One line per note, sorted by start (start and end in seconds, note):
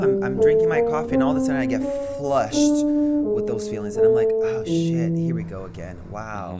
0.00 0.36 G3
0.37 0.72 A3
0.73 1.08 A#3
1.10 1.80 C4
1.80 2.52 C#4
2.53 3.23 D4
3.23 3.94 G#3
3.95 4.66 A3
4.66 5.37 E3